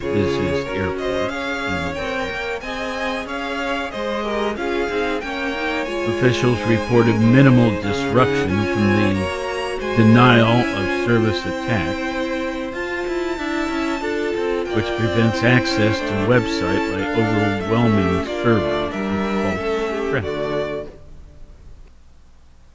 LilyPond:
<<
  \new Staff \with { instrumentName = "violin" } { \time 4/4 \tempo 4 = 92 cis''4. dis''8 f''4 g''4 | gis''4 f''4 dis''4 f''4 | g''4 gis''2. | f''8 fis''8 gis''4 ais''4 gis''8. dis''16 |
gis''4 g''2~ g''8 a''8~ | a''2~ a''8 g''4.~ | g''4 a''4 f''4 e''4 | d''4 e''2 d''4 | }
  \new Staff \with { instrumentName = "violin" } { \time 4/4 gis'4 ais'8 c''8 cis''2 | dis''4 cis''4 c''8 ais'8 gis'4 | cis''2 c''8 ais'8 c''4 | gis'4 cis''2 c''4 |
e''8 c''2.~ c''8~ | c''8 e''4 a'4 d''4 c''8~ | c''4 a'2~ a'8 g'8 | f'4 ais'4 a'8 g'8 fis'4 | }
  \new Staff \with { instrumentName = "viola" } { \time 4/4 f'4 fis'4 gis'4 ais'4 | gis'2~ gis'8 g'8 f'8 dis'8 | cis'8 dis'8 f'4 dis'8 cis'8 dis'4 | cis'8 dis'8 f'4 fis'2 |
e'8 f'4 e'2 f'8~ | f'8 e'4 f'2 e'8~ | e'8 d'8 e'4 d'4 cis'4 | d'2 cis'4 a4 | }
  \new Staff \with { instrumentName = "cello" } { \time 4/4 cis4 cis'2 c'8 ais8 | c'4 cis'4 gis4 cis'8 c'8 | ais4 gis2. | cis4 cis'8 c'8 ais4 gis4 |
cis'4 c'2~ c'8 f'8 | e'8 d'8 cis'8 d'8 c'8 ais8 c'4 | cis'8 a8 cis'4 d'4 a4 | ais8 a8 g4 a4 d4 | }
>>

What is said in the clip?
busiest airports in the world. Officials reported minimal disruption from the denial of service attack, which prevents access to website by overwhelming servers with false traffic.